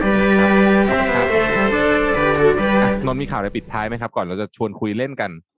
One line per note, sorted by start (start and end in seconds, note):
0.00 0.87 G3
0.00 1.30 G4
0.00 0.87 B4
0.00 0.86 D5
0.87 1.07 C4
0.87 2.14 C5
0.87 1.71 E5
1.07 1.28 B3
1.28 1.49 A3
1.28 2.16 A4
1.54 1.71 G3
1.71 2.13 D4
1.71 3.00 D5
2.14 2.57 D3
2.14 2.35 G4
2.14 2.35 B4
2.35 2.57 F#4
2.35 2.58 A4
2.57 3.00 G3
2.57 3.02 G4
2.57 3.00 B4